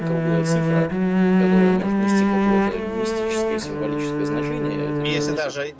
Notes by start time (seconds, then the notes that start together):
0.00 E3
0.90 F#3
1.82 G3
2.72 A3
3.62 D3